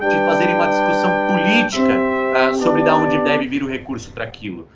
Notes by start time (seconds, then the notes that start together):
0.00 G3 D4 B4 G5
1.71 C4 G4 E5
2.59 B3 D4 D5